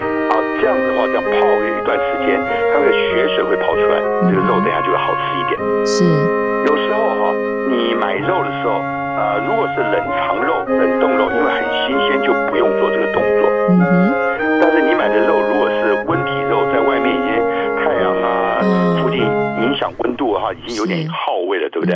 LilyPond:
<<
  \new Staff \with { instrumentName = "trumpet" } { \time 4/4 \tempo 4 = 97 dis''2. f''4~ | f''4 dis''2 cis''4~ | cis''4 dis''2.~ | dis''4~ dis''16 f''2~ f''8.~ |
f''4~ f''16 dis''8 f''8 fis''4 f''8.~ | f''16 dis''2 f''4 g''8.~ | g''16 gis''4.~ gis''16 f''2~ | f''4 dis''2 f''4 | }
  \new Staff \with { instrumentName = "horn" } { \time 4/4 ais'4 c''2 cis''4~ | cis''2 c''4 gis'4~ | gis'1~ | gis'1~ |
gis'8. ais'8 c''4 cis''4.~ cis''16~ | cis''4~ cis''16 c''4 cis''8 c''8 ais'8.~ | ais'16 c''4.~ c''16 gis'2 | ais'2 gis'2 | }
  \new Staff \with { instrumentName = "trombone" } { \time 4/4 g'2 gis'2 | ais'2 gis'8 fis'8 f'4~ | f'4 c'2.~ | c'4~ c'16 cis'2~ cis'8 dis'16~ |
dis'16 f'8 fis'8 gis'4 cis'8 dis'8 f'8 cis'16~ | cis'16 ais'4 gis'2 dis'8.~ | dis'2 cis'2~ | cis'2 c'4 gis4 | }
  \new Staff \with { instrumentName = "tuba" } { \time 4/4 dis'4 c'4 gis4 cis'8 c'8 | ais8 gis8 fis4 gis4 cis4~ | cis4 gis2.~ | gis4~ gis16 cis2~ cis8.~ |
cis16 cis'4 c'4 ais4 gis8.~ | gis16 g4 gis4 cis'4 dis'8.~ | dis'16 gis4.~ gis16 cis4 cis'8 c'8 | ais8 gis8 fis4 gis4 cis4 | }
>>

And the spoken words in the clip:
啊，这样子的话，这样泡个一段时间，它那个血水会泡出来，这个肉等下就会好吃一点。是，有时候哈，你买肉的时候。呃，如果是冷藏肉、冷冻肉，因为很新鲜，就不用做这个动作。嗯哼。但是你买的肉如果是温体肉，在外面已经太阳啊、嗯、附近影响温度的话，已经有点耗味了，对不对？